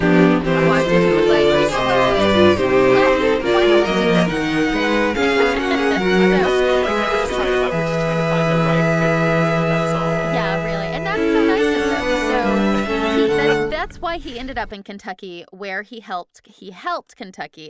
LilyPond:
<<
  \new Staff \with { instrumentName = "violin" } { \time 4/4 \tempo 4 = 140 g'4 c''2 d''4 | dis''4 d''4 c''2 | d''4 dis''4 fis''2 | f''4 fis''2 dis''4 |
e''4 dis''4 e''2~ | e''1~ | e''2. fis''4~ | fis''4 e''2 fis''4 | }
  \new Staff \with { instrumentName = "violin" } { \time 4/4 d'4 g'4 a'4. b'8 | c''4 b'4 g'4. a'8 | ais'2. b'4 | gis'4 fis'8 gis'8 ais'4 b'4~ |
b'1~ | b'1~ | b'2 a'2 | b'2 a'2 | }
  \new Staff \with { instrumentName = "viola" } { \time 4/4 b4 c'4 f'2 | g'4. f'8 dis'2 | f'4 ais4 dis'2 | cis'2 fis'2 |
gis'4 fis'4 gis'2~ | gis'1~ | gis'2 e'4 d'4~ | d'2 cis'4 a4 | }
  \new Staff \with { instrumentName = "cello" } { \time 4/4 f4 e4 f8 dis8 d4 | c4 g,4 c4 c'4 | ais8 gis8 fis8 f8 dis4 gis4 | cis'8 b8 ais4 fis4 b4 |
gis8 ais8 b4 e2~ | e1~ | e2 cis'4 d'8 cis'8 | b8 a8 g4 a4 d4 | }
>>